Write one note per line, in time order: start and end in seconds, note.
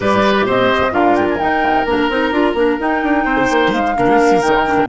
0.00 0.47 G3
0.00 0.91 G4
0.00 0.45 B4
0.00 0.47 D5
0.45 0.93 C4
0.45 0.92 C5
0.45 0.93 D#5
0.91 1.39 D4
0.91 1.37 F4
0.91 3.24 A#4
0.91 1.15 F5
1.15 1.27 G5
1.29 1.39 G#5
1.39 1.86 D#4
1.39 1.85 D#4
1.39 1.85 G5
1.85 2.08 A#3
1.85 2.10 D4
1.85 2.78 A#5
2.09 2.31 C4
2.09 2.32 D#4
2.31 2.54 D4
2.31 2.56 F4
2.54 2.77 A#3
2.54 2.79 D4
2.79 3.95 D#4
2.79 3.03 D#4
2.79 3.72 G5
3.03 3.24 D4
3.24 3.48 C4
3.24 3.94 C5
3.50 3.73 A#3
3.72 3.96 G#3
3.72 4.42 F5
3.95 4.42 A#3
3.95 4.41 D4
3.95 4.86 A#4
4.41 4.86 D#3
4.41 4.65 D#4
4.41 4.86 G5
4.66 4.86 D4